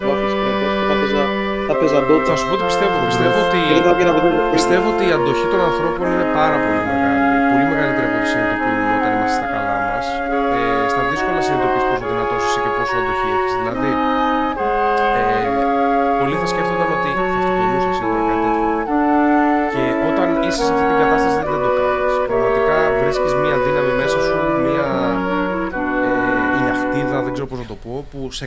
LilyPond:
<<
  \new Staff \with { instrumentName = "flute" } { \time 4/4 \tempo 4 = 70 d''2 e''4 f''4~ | f''2 cis''4 dis''4 | f''4 dis''4 gis''8 fis''8 f''4~ | f''4 fis''4 gis''4 ais''4 |
gis''4 fis''4 f''4 gis''4 | a''4 gis''4 fis''4 e''4 | fis''4 d''4 e''4 d''8 cis''8 | d''4 cis''4 b'2 | }
  \new Staff \with { instrumentName = "oboe" } { \time 4/4 b'2 c''2~ | c''2 ais'4 gis'4~ | gis'1 | cis''4. c''8 cis''2 |
dis''4 c''4 cis''2~ | cis''2 a'4.~ a'16 b'16 | cis''4 b'4 cis''4 b'4~ | b'4 ais'4 fis'2 | }
  \new Staff \with { instrumentName = "clarinet" } { \time 4/4 g'2. a'4~ | a'4 f'2 dis'4 | cis'4 dis'2 cis'4 | gis'4 fis'4 gis'4 fis'4 |
dis'4 gis'2. | fis'4 e'4 d'4 e'4 | cis'4 fis'4 g'8 fis'4. | g'8 e'8 cis'8 d'16 e'16 d'2 | }
  \new Staff \with { instrumentName = "bassoon" } { \time 4/4 g2 c'4 f4~ | f4 a4 ais4 c'4 | cis'2 c'4 cis'4~ | cis'4 dis'4 f'4 fis'4 |
c'4 gis4 cis'4 f4 | fis4 a4 d'4 cis'4 | ais4 b4 ais4 b4 | e4 fis4 b,2 | }
>>